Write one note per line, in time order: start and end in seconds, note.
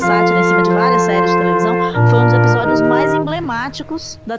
0.00 1.95 F3
0.00 1.93 F4
0.00 1.98 A4
0.00 0.66 F5
0.69 1.93 C5
1.93 2.60 A#2
1.93 2.58 D4
1.93 2.63 F4
1.93 3.24 A#4
2.61 3.27 D#3
2.61 3.26 D#4
2.61 3.29 G4